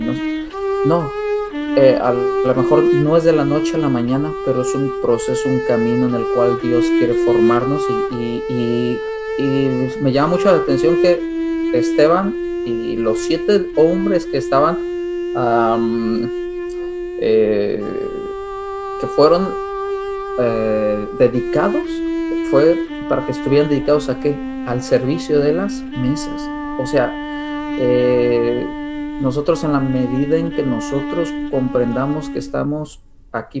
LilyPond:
\new Staff \with { instrumentName = "viola" } { \time 4/4 \tempo 4 = 59 dis'8 g'8 gis'8 d'8 g'8 f'8 e'4 | g'4 a'4 g'8 e'8 f'8 g'8 | a'2 g'8 f'8 e'4 | f'4. e'8 f'2~ |
f'4. g'2~ g'8~ | g'4 f'8 e'4 d'4 c'8~ | c'4. d'2~ d'8~ | d'4 cis'4 d'4 cis'4 | }